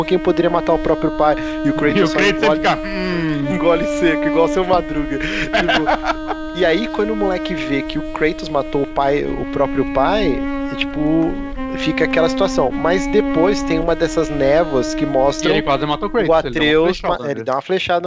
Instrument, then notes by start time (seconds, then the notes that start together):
viola
0.00 D#4
3.43 D4
4.61 D#4
9.24 C#4
11.55 C4
12.70 C#4
13.86 D#4